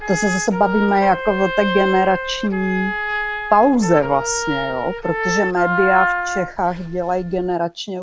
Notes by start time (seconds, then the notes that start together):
0.00 G#4
0.51 A#4
1.00 C5
2.50 G#4
3.81 A4
4.01 A#4
5.03 A4
5.53 F4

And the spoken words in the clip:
to se zase bavíme jako o té generační pauze vlastně, jo? protože média v Čechách dělají generačně